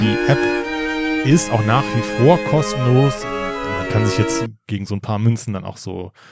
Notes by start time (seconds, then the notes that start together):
0.00 D4 F4 A#4 G#5
0.63 D#4 G5
1.29 G#3 C5 G#5
2.56 G#4 D#5
3.20 C#4 C#5 E5
3.53 B4
3.84 F#4 A#4
4.16 E4